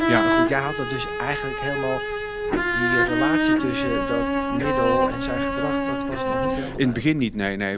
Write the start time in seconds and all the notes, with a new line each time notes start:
0.00 E4
0.47 G#4
2.56 F4
3.07 D#4
3.57 C#4
4.62 C4
5.10 C#4
6.14 C4